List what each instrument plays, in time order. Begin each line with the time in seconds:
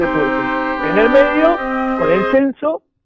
0.00 bassoon C4, clarinet D#4, oboe G4, flute C5
0.76 bassoon B3, clarinet D4, flute D5
1.56 bassoon C4, clarinet C4, flute D#5
1.97 clarinet G#4, oboe C5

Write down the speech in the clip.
deporte. En el medio, con el censo,